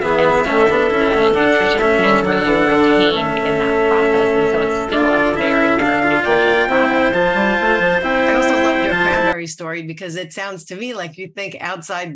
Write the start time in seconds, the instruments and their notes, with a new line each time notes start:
0.00 bassoon E3, cello B3, clarinet G#4, trumpet E5
0.44 bassoon A3, cello C#4, clarinet A4
0.69 bassoon B3, cello D4
0.90 bassoon C#4, cello E4
1.14 bassoon A3, cello C#4
1.33 bassoon D4, cello D4, trumpet F#5
1.78 bassoon A3, cello C#4, trumpet E5
2.02 bassoon G3
2.22 bassoon F#3, cello D4, trumpet F#5
2.44 bassoon E3
2.69 bassoon D3
3.10 bassoon A3, cello C#4, trumpet E5
4.90 bassoon D4, cello F4, trumpet D5
5.34 bassoon C#4, cello E4, trumpet E5
5.78 bassoon D4, cello D4, trumpet F5
6.02 cello F4
6.22 bassoon A#3, clarinet D5, trumpet G5
6.67 bassoon C4, cello E4, clarinet C5
7.13 bassoon F3, cello F4, trumpet A5
7.34 bassoon G3
7.60 bassoon A3
7.79 bassoon F3
8.01 bassoon C4, cello E4, trumpet G5
8.90 bassoon F3, cello F4, trumpet A5
9.14 cello E4